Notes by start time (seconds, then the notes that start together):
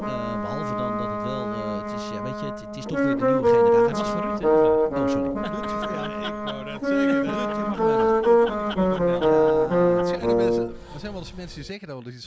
0.00 G#3
2.91 C#4
3.20 C4
3.41 A#3
3.90 G#3
4.41 D#3
4.89 C#3
5.34 G#3
6.80 C#4
7.26 G#3
7.77 A3
8.23 A#3
8.48 G#3
8.76 F#3
8.97 F3
9.19 D#3
9.69 F3
10.21 A#2